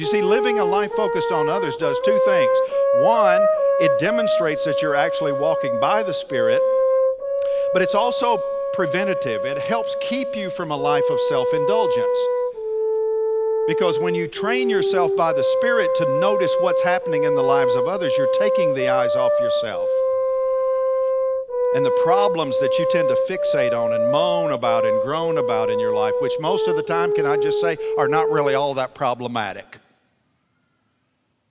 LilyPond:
\new Staff \with { instrumentName = "horn" } { \time 4/4 \tempo 4 = 67 gis'4 ais'4 b'16 c''8. cis''8 dis''8 | cis''8 dis''8 cis''2 c''4 | cis''1 | b'2 a'2 |
g'4 c''2 b'4 | c''4 d''4 c''2 | b'4 c''4 d''4. c''8 | b'4. a'8 gis'4 a'4 | }